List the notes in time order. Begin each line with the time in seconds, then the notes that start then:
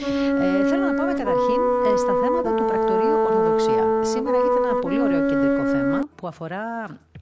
0.00 C#4
1.23 B3
2.43 A3
4.23 B3
4.83 C#4